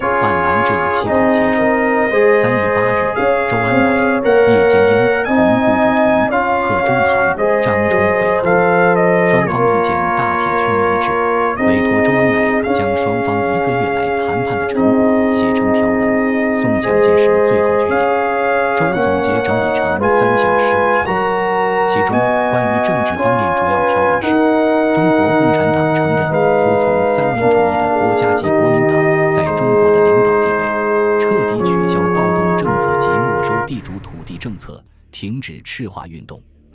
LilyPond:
<<
  \new Staff \with { instrumentName = "trumpet" } { \time 4/4 \tempo 4 = 57 cis''4 dis''2 f''4 | fis''4 gis''4 f''4 dis''4 | f''8 dis''8 cis''2 dis''4 | f''2 dis''2~ |
dis''4 f''4 fis''4 gis''4 | ais''4 gis''2 fis''4~ | fis''4 f''2 dis''4 | c''2 cis''4 ais'4 | }
  \new Staff \with { instrumentName = "horn" } { \time 4/4 gis'4. ais'8 c''4 cis''4~ | cis''4 dis''4 cis''4 c''4~ | c''4 ais'2 gis'4~ | gis'1 |
c''4 cis''2 b'4 | ais'4 dis''4 cis''8 b'8 ais'4~ | ais'4 b'4 ais'8 gis'8 g'4 | gis'1 | }
  \new Staff \with { instrumentName = "trombone" } { \time 4/4 f'4 dis'4 gis'2 | ais'4 dis'4 f'8 fis'8 gis'4 | a'4 f'2 dis'4 | cis'2 dis'2 |
gis'2 cis'8 dis'8 f'4 | fis'2 f'4 dis'4~ | dis'2 d'4 dis'4~ | dis'2 cis'8 dis'8 f'4 | }
  \new Staff \with { instrumentName = "tuba" } { \time 4/4 cis'4 c'4 gis4 cis'8 c'8 | ais4 c'4 cis'4 gis8 fis8 | f4 ais2 c'4 | cis'2 c'2 |
gis4 cis'4 ais4 gis4 | fis4 b4 cis'4 dis'4 | dis4 gis4 ais4 dis4 | gis2 f4 cis4 | }
>>